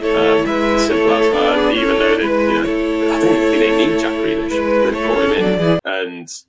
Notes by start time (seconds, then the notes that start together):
0.00 A3 E4 A4 C#5
0.45 G#3 B4 E5
0.87 A3 A4 C#5
1.32 B3 D4 D5
1.53 G#4
1.75 C#4 E4 A4 C#5
1.99 D4
2.21 G#3 B4
2.62 A3 A4 C#5
4.48 G#3 B4
4.92 A3 A4 C#5
5.13 C#4
5.37 F#3 D4 D5
5.57 E3 E4 G#4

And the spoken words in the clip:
Um, as simple as. And even though they've, you know, I don't even think they need Jack Grealish. They've brought him in, and